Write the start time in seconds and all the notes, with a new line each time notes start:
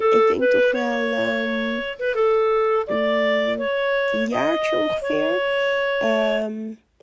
0.00 A4
0.39 B4
0.73 C#5
1.99 B4
2.15 A4
2.86 D5
3.57 C#5
4.31 D#5
5.01 C#5